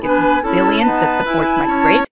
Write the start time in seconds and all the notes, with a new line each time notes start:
0.00 B3 D4 B4 G#5
0.42 C#4 E4 A4 A5
0.82 B3 D#4 B4
1.24 E4 G#5
1.63 C#4 C#5 A5